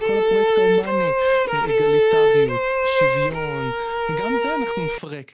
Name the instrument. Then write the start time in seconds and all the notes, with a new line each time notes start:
violin
0.00 A4
0.85 C5
1.47 A#4
1.67 A4
2.48 C5
3.33 A#4